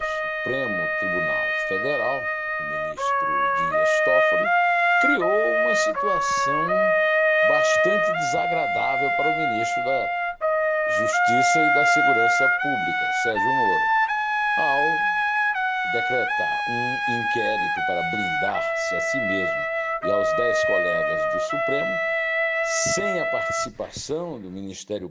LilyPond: \new Staff \with { instrumentName = "trumpet" } { \time 4/4 \tempo 4 = 81 dis''1 | cis''4 dis''4 f''4 dis''4 | cis''4 dis''2 f''4~ | f''2 dis''4 f''4~ |
f''4 fis''4 a''4 gis''4~ | gis''4 fis''4 gis''2 | fis''4 e''2 dis''4~ | dis''4 e''2. | }